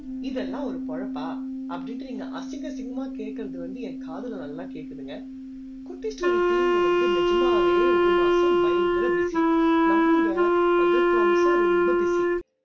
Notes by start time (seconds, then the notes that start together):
0.00 C4
6.20 F4
9.32 E4
10.34 F4